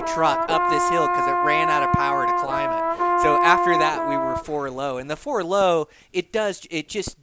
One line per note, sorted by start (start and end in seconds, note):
0.00 0.49 E4
0.51 2.47 F4
2.49 2.98 E4
2.98 3.94 F4
3.94 4.43 E4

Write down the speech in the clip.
truck up this hill because it ran out of power to climb it. So after that, we were four low, and the four low, it does, it just